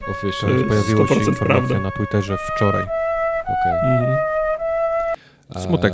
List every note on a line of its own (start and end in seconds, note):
0.01 2.28 C#5
2.28 2.85 D#5
2.86 3.43 E5
3.44 3.71 F#5
3.71 4.00 E5
4.00 4.57 D#5
4.57 5.15 E5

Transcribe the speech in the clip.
Official, To jest pojawiło się 100% informacja prawda. na Twitterze wczoraj. okej. Mhm. Smutek.